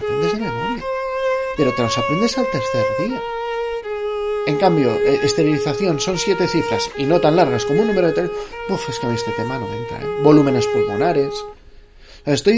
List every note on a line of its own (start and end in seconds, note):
0.00 0.38 G#4
0.39 0.77 A#4
0.80 1.56 C5
1.56 2.31 C#5
2.31 3.08 C5
3.08 3.82 A#4
3.82 6.13 G#4
6.13 6.90 A#4
6.92 8.46 G#4
8.50 9.99 A#4
9.99 11.53 G#4